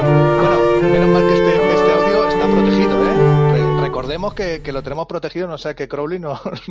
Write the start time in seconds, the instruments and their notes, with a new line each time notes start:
0.00 double bass D3, viola F4, violin A#4, flute D5
0.42 double bass D#3
0.80 double bass F3, violin A4, flute C5
1.57 double bass F#3, viola D4, flute D5
2.38 double bass G3, flute A#4
2.77 violin G4
3.15 double bass D3, flute A4
3.57 violin F#4